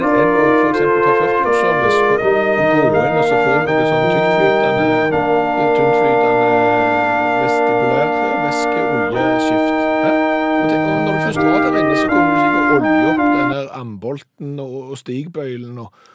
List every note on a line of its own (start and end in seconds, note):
0.00 0.37 D4
0.00 2.20 F4
0.00 0.71 A#4
0.00 0.72 D5
0.37 0.73 D#4
0.71 1.44 F4
0.71 1.44 A4
0.71 1.44 C5
1.44 1.81 A#3
1.44 13.53 A#4
1.44 2.17 D5
1.81 2.18 G#3
2.17 2.58 G3
2.17 3.28 D#4
2.17 2.90 D#5
2.58 2.93 D#3
2.93 3.65 A#3
2.93 3.66 F5
3.28 3.65 D4
3.65 4.01 D#3
3.65 5.09 D#4
3.65 5.11 G5
4.02 4.38 F3
4.38 4.74 G3
4.76 5.12 D#3
5.09 9.15 A#3
5.09 9.12 D4
5.09 9.14 F5
9.13 11.33 D#4
9.13 10.60 D#4
9.13 11.34 G5
10.60 11.33 D#3
11.34 12.07 D#4
11.34 12.08 G4
11.34 11.71 F5
11.72 12.08 D#5
12.08 12.80 D4
12.08 12.79 F4
12.08 12.81 F5
12.79 13.16 D#4
12.79 13.18 G5
13.16 13.53 D4
13.16 13.52 F4
13.16 13.53 F5